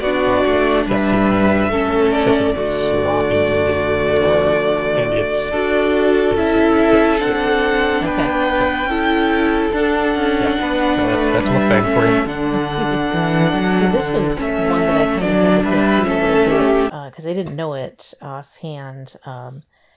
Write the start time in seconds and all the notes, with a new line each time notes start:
0.00 B3 D4 F#4 D5
0.46 A3
0.85 G3 B4 E5
1.68 A3 C#4 A4
2.11 D5
2.55 D3 A3 F#4
5.50 D4 F#4 A4
6.35 C#4 E4 E5
7.19 C4 D4 F#5
8.04 B3 B4 G5
8.84 C#4 E4 A4
9.72 D4 F#5
10.14 C#4
10.60 B3 B4
10.99 A3
11.43 G3 E5
11.83 A3 C#4 A4
12.26 D3 D4 F#5
13.12 E3
13.53 F#3
13.94 D3
14.36 A3 C#4 E5
15.21 F#3 D4 D5
15.64 G3 B4 E5
16.04 A3 C#4 A4
16.49 G4